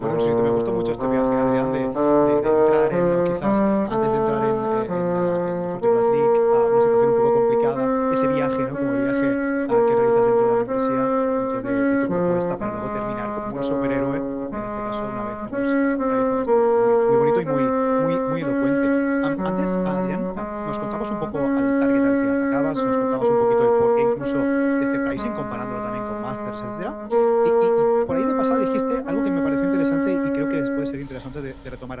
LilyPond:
\new Staff \with { instrumentName = "bassoon" } { \time 4/4 \tempo 4 = 62 ais,4 c4 d8 dis8 f8 g8 | a4 f4 ais2 | c'4 cis'4 ais4 c'4 | cis'8 f8 gis4 cis4 gis4 |
cis'8 c'8 ais4 c'4 cis'4 | fis4 gis4 cis'4. c'8 | ais4 cis'4 gis2 | ais4 c'4 cis'2 | }